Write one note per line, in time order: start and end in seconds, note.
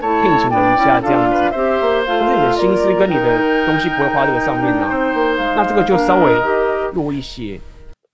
0.00 0.51 A3
0.00 0.51 E4
0.00 0.50 C#5
0.00 0.50 A5
0.50 0.76 B3
0.50 0.76 D4
0.50 1.01 D5
0.50 1.01 G5
0.76 1.02 C#4
0.76 1.01 E4
1.01 1.54 D4
1.01 1.54 F4
1.01 1.27 A4
1.01 1.50 F5
1.30 1.51 B4
1.50 1.80 C4
1.50 2.06 G4
1.50 2.53 C5
1.50 2.01 E5
1.80 2.06 A#3
2.06 2.58 A3
2.06 3.06 F4
2.06 2.56 F5
2.56 3.08 A#3
2.56 4.88 A#4
2.56 3.07 D5
3.06 4.10 D#3
3.06 5.88 D#4
3.06 5.36 G5
4.12 4.60 D#4
4.60 4.85 D4
4.89 5.14 C4
4.89 5.90 C5
5.14 5.38 A#3
5.36 5.89 G#3
5.36 6.13 F5
5.90 6.41 A#3
5.90 6.41 D4
5.90 6.92 A#4
6.16 6.93 D#5
6.41 6.93 D#3
6.41 6.93 G4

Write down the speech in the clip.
聘请人一下这样子，但是你的心思跟你的东西不会花这个上面啊，那这个就稍微弱一些